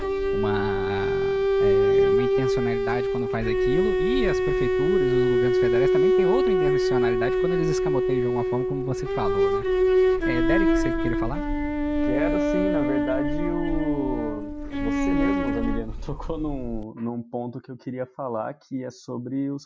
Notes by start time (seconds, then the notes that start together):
0.00 G4
3.41 F#4
9.05 G4
9.62 F#4
10.19 E4
11.32 D4
14.70 C#4